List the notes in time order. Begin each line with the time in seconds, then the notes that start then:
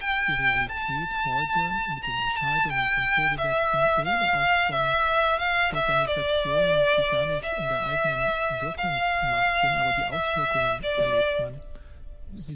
0.00 G5
0.68 A5
2.02 A#5
2.35 A5
2.69 G5
3.37 E5
4.04 F5
4.71 E5
5.38 F5
5.74 E5
6.07 D5
7.42 E5
8.77 F5
10.11 E5
10.82 D5